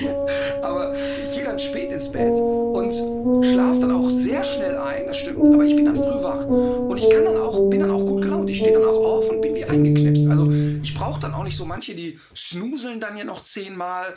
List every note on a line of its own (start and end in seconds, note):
0.00 2.14 C#4
2.16 3.23 A#3
3.23 4.28 B3
4.28 5.35 C#4
5.39 5.92 D4
5.95 6.48 C#4
6.48 7.00 B3
7.00 7.52 A3
7.52 8.59 G3
8.59 9.66 A3
9.68 10.75 D3